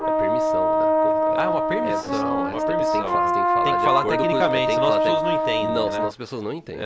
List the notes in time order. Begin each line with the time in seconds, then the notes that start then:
0.00 D#4
2.04 C#4
2.54 D#4
3.05 F4
4.08 D#4